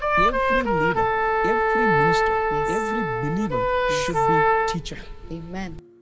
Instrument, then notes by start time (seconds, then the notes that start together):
oboe
0.00 D5
0.32 C5
0.64 A#4
0.94 A4
3.50 B4
4.13 A4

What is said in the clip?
every leader every minister. Every believer should be teachable Amen.